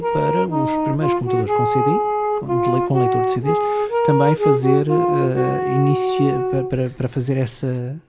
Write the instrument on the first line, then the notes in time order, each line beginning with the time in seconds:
saxophone
0.00 A#4
0.47 D#4
0.97 F4
1.22 F#4
1.45 G#4
2.43 F4
2.89 F#4
3.42 G#4
3.88 A#4
4.37 G#4
4.59 F#4
4.84 F4
5.31 F#4